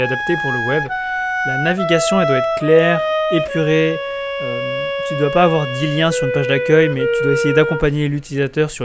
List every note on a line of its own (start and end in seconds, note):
0.00 0.87 G#5
0.88 1.75 F#5
1.77 2.60 E5
2.60 3.47 D#5
3.47 6.08 C#5
6.08 6.95 B4
6.96 7.83 A#4